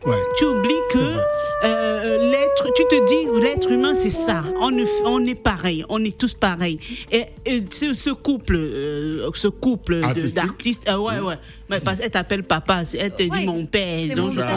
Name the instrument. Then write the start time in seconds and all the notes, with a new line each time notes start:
horn
0.02 B4
1.14 D5
2.06 C#5
2.64 B4
3.24 A#4
3.53 F#4
4.13 E4
4.44 F#4
4.71 G#4
5.28 A4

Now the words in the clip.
Ouais. Tu oublies que euh, l'être, tu te dis l'être humain c'est ça. On, est pareil, on est tous pareils. Et, et ce, ce couple, euh, ce couple d'artistes, euh, ouais ouais, mais parce qu'elle t'appelle papa, elle te dit Ouais, mon père, donc mon je père.